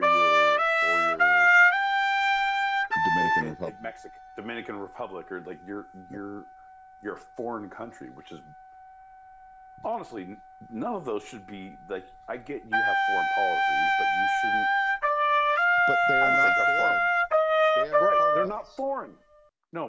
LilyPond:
\new Staff \with { instrumentName = "trumpet" } { \time 4/4 \tempo 4 = 104 d''4 e''4 f''4 g''4~ | g''4 a''4 fis''2~ | fis''1~ | fis''1~ |
fis''1~ | fis''2 g''2~ | g''2 d''4 f''4~ | f''2 dis''4 d''4 | }